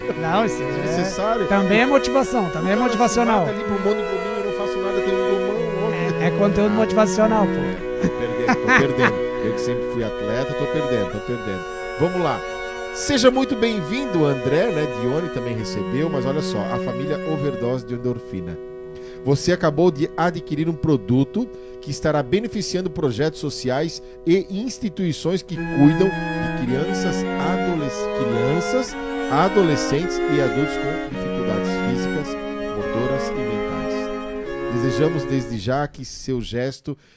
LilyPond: <<
  \new Staff \with { instrumentName = "violin" } { \time 4/4 \tempo 4 = 54 b'4 dis''4 fis''4 e''4 | dis''4 cis''2 b'4~ | b'4 dis''4 fis''2 | dis''2 cis''2 |
dis''1~ | dis''2. gis''4 | fis''8 f''8 dis''8 f''8 fis''4 f''4 | dis''8 f''16 fis''16 dis''8 cis''8 dis''4 cis''4 | }
  \new Staff \with { instrumentName = "violin" } { \time 4/4 fis'4 b'4 cis''4 b'4~ | b'2 ais'4 fis'4~ | fis'4 b'4 cis''2 | b'2 ais'4 cis''4 |
b'1~ | b'1 | ais'4 b'4 ais'4 gis'4 | ais'4 gis'2. | }
  \new Staff \with { instrumentName = "viola" } { \time 4/4 dis'4 fis'2 gis'4 | fis'4 gis'4 fis'8 e'8 dis'4~ | dis'4 fis'2.~ | fis'1~ |
fis'1~ | fis'2. e'8 dis'8 | cis'4 gis'4 cis'8 dis'8 f'8 dis'8 | cis'4. c'16 ais16 c'4 f'4 | }
  \new Staff \with { instrumentName = "cello" } { \time 4/4 b,4 b4 ais4 gis8 ais8 | b4 e4 fis4 b,4~ | b,4 b4 ais2 | b2 fis2 |
b1~ | b2. e4 | fis4 gis4 ais8 c'8 cis'4 | fis4 gis2 cis4 | }
>>